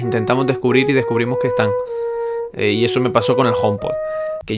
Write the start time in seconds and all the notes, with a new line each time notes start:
0.00 F#4
0.65 G#4
0.94 A#4
1.24 B4
1.86 A#4
2.55 F#4
3.16 B4
3.78 D#5